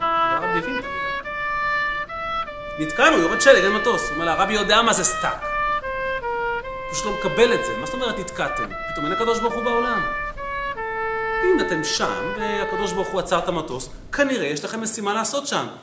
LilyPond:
\new Staff \with { instrumentName = "oboe" } { \time 4/4 \tempo 4 = 145 e'4 a'8 b'8 cis''4 d''4~ | d''4 e''4 d''2~ | d''1 | dis''4 d''4 c''4 ais'4 |
c''1~ | c''8 d''8 e''2 d''4~ | d''4 cis''4 a'2~ | a'4 b'4 a'2 | }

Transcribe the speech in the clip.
אבל הרבי הבין את המילה. נתקענו, יורד שלג, אין מטוס. הוא אומר לה, הרבי יודע מה זה stuck. פשוט לא מקבל את זה. מה זאת אומרת נתקעתם? פתאום אין הקדוש ברוך הוא בעולם. אם אתם שם, והקדוש ברוך הוא עצר את המטוס, כנראה יש לכם משימה לעשות שם.